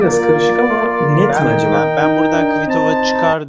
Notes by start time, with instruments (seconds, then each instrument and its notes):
0.00 tuba A#3, trombone A#3, horn F4, trumpet D5
0.67 trombone F4, horn A#4
1.33 tuba D#3, trombone D#4, trumpet G5
2.01 tuba D#4
2.32 tuba D4
2.66 tuba C4, horn C5, trumpet A5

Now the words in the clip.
biraz karışık ama net ben, mi acaba? Ben, ben buradan Kvitova çıkar